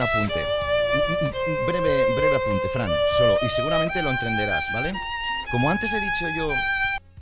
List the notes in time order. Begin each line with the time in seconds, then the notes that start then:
0.00 E5
0.28 D5
1.32 C5
2.86 D5
3.37 D#5
3.88 G5
4.93 A#5
5.46 G#5
6.48 G5